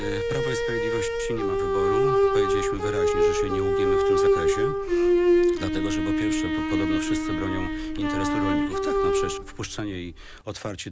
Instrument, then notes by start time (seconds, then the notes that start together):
viola
0.00 A#4
1.37 G4
2.78 G#4
3.48 G4
4.87 F4
5.56 D#4
8.00 D4
8.71 G4